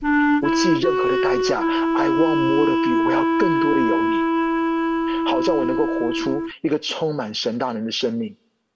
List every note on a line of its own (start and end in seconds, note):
0.02 0.41 D4
0.41 0.80 E4
0.81 1.56 F#4
1.56 6.50 E4